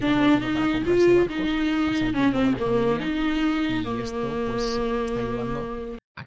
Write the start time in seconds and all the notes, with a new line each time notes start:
0.01 D4
0.41 D#4
0.85 F4
1.29 D#4
2.14 C#4
2.32 C4
2.59 A#3
3.00 D#4
3.84 A#3